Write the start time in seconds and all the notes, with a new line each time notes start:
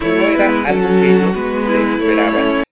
0.00 A3 E4 C#5
0.33 G#3 B3 B4
0.66 F#3 C#4 F#4 A4
1.33 G#3 B3 B4
1.67 E4
1.98 A3 C#5
2.33 C#4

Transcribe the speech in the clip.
no era algo que ellos se esperaban,